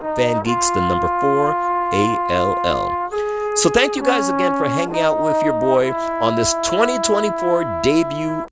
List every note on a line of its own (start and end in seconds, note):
0.00 0.45 D#4
0.46 3.11 F4
3.11 4.00 G#4
4.00 4.89 C#4
4.91 5.80 D#4
5.81 8.48 E4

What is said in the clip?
fan geeks the number four a-l-l so thank you guys again for hanging out with your boy on this 2024 debut